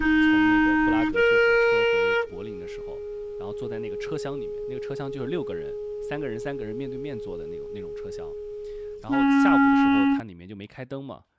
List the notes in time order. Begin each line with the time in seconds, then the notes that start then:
0.00 D#4
1.13 A#4
2.24 G#4
9.08 C#4